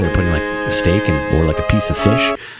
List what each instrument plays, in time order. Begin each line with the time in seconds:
0.00 double bass G#3, viola D#4, violin C5, clarinet G#5
1.52 viola G#4, clarinet D#5
1.94 double bass C#4, violin C#5, clarinet E5